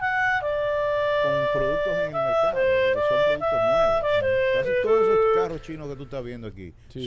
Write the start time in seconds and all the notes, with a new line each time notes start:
0.00 F#5
0.41 D5
2.12 E5
2.53 C5
2.94 D5
3.40 E5
4.02 D5
4.21 C5
4.64 B4
4.85 A4